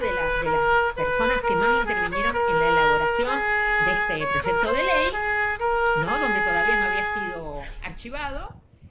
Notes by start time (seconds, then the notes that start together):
0.00 B4
0.45 A#4
0.96 B4
1.42 A#4
1.85 G#4
2.11 C#5
2.33 A#4
3.26 G#4
4.19 C#5
4.43 A#4
4.66 C5
5.12 G#4
5.59 A#4
6.05 G#4